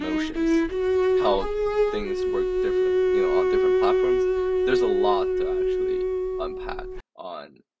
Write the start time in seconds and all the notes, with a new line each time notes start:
0.00 D#4
0.35 E4
0.69 F#4
1.40 G#4
2.04 F#4